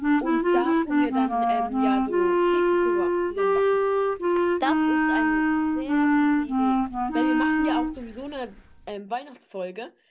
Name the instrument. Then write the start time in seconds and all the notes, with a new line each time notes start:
clarinet
0.00 D4
0.23 E4
0.42 F4
0.63 E4
0.86 D4
1.08 C4
1.27 A#3
1.69 C4
2.09 F4
3.34 G4
4.20 F4
4.60 D#4
5.84 D4
6.46 C4
6.90 B3
7.09 D#4